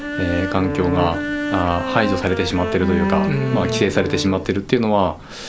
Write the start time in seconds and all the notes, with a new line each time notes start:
0.00 D4
0.57 D3
1.12 D4
1.68 C4
2.24 A#3
2.53 A3
2.79 G3
3.33 A3
3.88 D3